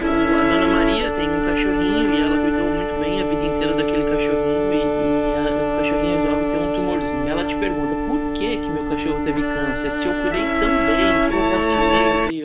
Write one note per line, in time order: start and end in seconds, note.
0.00 1.00 C#4
0.00 0.98 E4
0.00 11.30 A4
0.00 1.03 E5
0.99 10.33 D4
0.99 2.97 D4
0.99 10.31 F#5
2.97 9.36 D3
9.36 10.35 D4
10.31 11.32 C#4
10.31 12.30 E4
10.31 11.29 E5
11.30 12.30 A3
11.30 12.28 C#5
11.30 12.29 A5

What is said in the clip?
o, a dona Maria tem um cachorrinho e ela cuidou muito bem a vida inteira daquele cachorrinho e, e a, o cachorrinho resolve ter um tumorzinho. Ela te pergunta, por que que meu cachorro teve câncer? Se eu cuidei tão bem, eu vacinei, eu dei